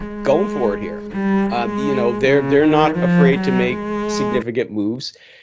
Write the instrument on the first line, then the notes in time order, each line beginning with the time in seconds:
cello
0.00 G#3
1.13 G3
1.50 G#3
2.25 C#3
2.59 D#3
2.95 F3
3.34 F#3
3.68 G#3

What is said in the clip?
going for it here. Uh, you know, they're they're not afraid to make significant moves.